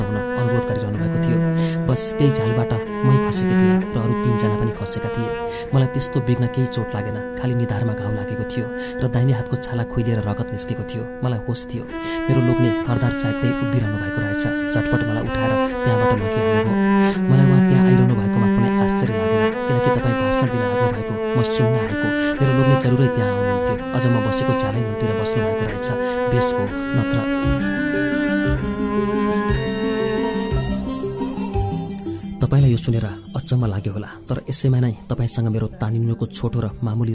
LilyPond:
\new Staff \with { instrumentName = "cello" } { \time 4/4 \tempo 4 = 63 b4 e4 a4 gis8 fis8 | gis4 ais4 b2~ | b1~ | b8 e'4 cis'4 d'4. |
c'8 b8 a8 g8 fis4 g4 | a8 b8 c'8 b8 a4 d'8 c'8 | b4 c'4 a4 b4 | cis'4 d'4 gis4 a4 | }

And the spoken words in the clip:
हुन अनुरोध गरिरहनु भएको थियो। बस त्यही झ्यालबाट मै खसेकी थिएँ र अरू तीनजना पनि खसेका थिए। मलाई त्यस्तो बिग्न केही चोट लागेन। खालि निधारमा घाउ लागेको थियो र दाहिने हातको छाला खोइलिएर रगत निस्केको थियो। मलाई होस थियो। मेरो लोग्ने खरदार साहेब त्यहीँ उभिरहनु भएको रहेछ। झटपट मलाई उठाएर त्यहाँबाट लगिहाल्नुभयो। मलाई उहाँ त्यहाँ आइरहनु भएकोमा कुनै आश्चर्य लागेन किनकि तपाईँ भाषण दिन लाग्नु भएको म सुन्न आएको मेरो लोग्ने जरुरै त्यहाँ आउनुहुन्थ्यो। अझ म बसेको झ्यालै मन्तिर बस्नु भएको रहेछ। बेस भो नत्र। तपाईँलाई यो सुनेर अचम्म लाग्यो होला तर यसैमा नै तपाईँसँग मेरो तानिनुको छोटो र मामुली